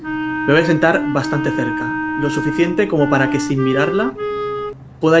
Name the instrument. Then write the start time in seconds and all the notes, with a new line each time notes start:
clarinet
0.00 D#4
0.90 D4
1.18 D#4
2.94 D4
3.54 G4
4.14 G#4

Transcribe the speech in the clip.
Me voy a sentar bastante cerca, lo suficiente como para que sin mirarla pueda